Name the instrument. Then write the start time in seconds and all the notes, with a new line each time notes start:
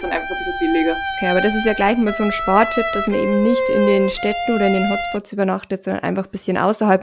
violin
0.00 G5
2.05 E5
3.10 C5
4.16 F5